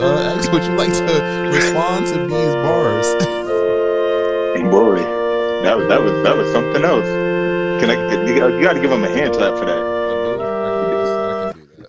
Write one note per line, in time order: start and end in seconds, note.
0.00 2.30 F3
0.00 5.75 F4
0.00 2.28 A4
0.00 2.30 C5
2.28 3.46 A#3
2.28 3.44 A#4
2.28 3.44 D5
3.44 4.60 A3
3.44 4.62 C5
3.44 4.59 D#5
4.60 5.75 A#3
4.60 6.92 A#4
4.60 5.75 D5
5.75 6.89 D#3
5.75 6.90 G4
5.75 9.21 C5
6.89 9.20 F3
6.89 10.39 F4
6.89 9.23 A4
9.22 10.35 A#3
9.22 11.52 A#4
9.22 10.38 D5
10.35 11.50 G3
10.35 11.52 G4
10.35 11.52 E5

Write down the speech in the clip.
Uh, X, would you like to respond to B's bars? Boy, that was that was that was something else. Can I? You got to give him a hand clap for that. I do. I guess I can do that.